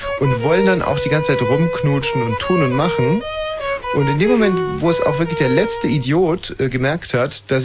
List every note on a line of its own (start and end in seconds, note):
0.00 0.20 C#5
0.23 0.39 B4
0.39 0.79 A#4
0.81 2.01 B4
2.01 2.30 A#4
2.30 2.40 B4
2.40 2.70 C#5
2.71 2.80 B4
2.80 3.20 A#4
3.20 3.59 D#5
3.59 3.79 C#5
3.82 3.98 B4
3.98 4.18 A#4
4.21 4.39 G#4
4.39 4.79 F#4
4.83 5.23 B4
5.23 6.04 A#4